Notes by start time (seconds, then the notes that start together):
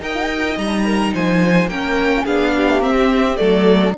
0.00 D#4 A#4 D#5 G5
0.56 G3 D#4 A#5
0.85 A#4
1.14 F3 C5 G#5
1.67 A#3 C#4 A#4 G5
2.24 B3 D4 G#4 F5
2.56 G4
2.81 C4 E5
3.36 F#3 A3 A4 D5